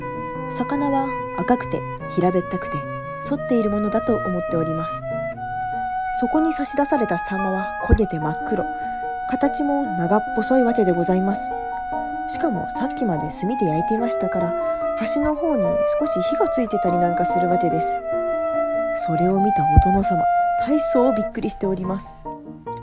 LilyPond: \new Staff \with { instrumentName = "flute" } { \time 4/4 \tempo 4 = 90 b'2. cis''4~ | cis''4 dis''2~ dis''8 e''8 | fis''2 gis''2 | fis''1~ |
fis''1 | gis''4 e''2 d''4 | e''4 f''2 e''4~ | e''8 f''8 g''4 f''4 e''4 | }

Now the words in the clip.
魚は赤くて平べったくて反っているものだと思っております。そこに差し出されたサンマは焦げて真っ黒。形も長っぽいわけでございます。しかもさっきまで炭で焼いていましたから端の方に少し火がついてたりなんかするわけです。それを見たお殿様。大層びっくりしております。